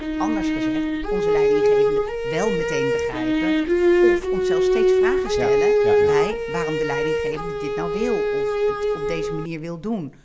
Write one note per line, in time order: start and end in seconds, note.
0.00 1.03 D#4
1.03 2.07 G#4
2.07 3.12 A#4
3.12 3.65 D#4
3.67 4.19 F4
4.22 5.24 F#4
5.24 6.30 G#4
6.30 7.35 A#4
7.35 9.45 G#4